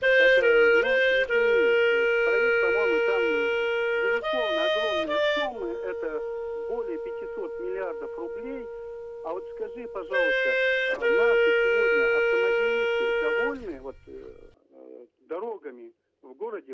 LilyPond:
\new Staff \with { instrumentName = "clarinet" } { \time 4/4 \tempo 4 = 142 c''4 ais'4 c''4 ais'4~ | ais'1~ | ais'2 dis''2 | d''4 ais'2.~ |
ais'1~ | ais'1 | c''2 ais'2~ | ais'1 | }